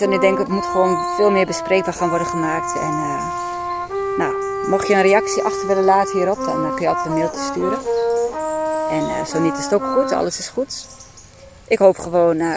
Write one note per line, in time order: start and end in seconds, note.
0.00 0.49 C4
0.49 1.46 F4
1.46 1.95 E4
1.98 3.89 F4
3.89 6.33 G4
6.34 6.83 C4
6.86 7.08 F4
7.08 7.32 D#4
7.34 7.58 C#4
7.60 7.83 C4
7.83 8.31 A#3
8.33 9.29 D#4
9.29 9.76 C#4
9.76 10.25 C4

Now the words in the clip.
En ik denk, het moet gewoon veel meer bespreekbaar gaan worden gemaakt. En uh, nou, mocht je een reactie achter willen laten hierop, dan kun je altijd een mailtje sturen. En uh, zo niet is het ook goed, alles is goed. Ik hoop gewoon